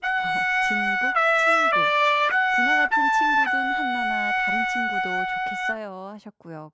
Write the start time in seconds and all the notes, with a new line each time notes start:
0.02 F#5
1.15 E5
1.72 D5
2.30 F#5
2.90 A5
3.45 F#5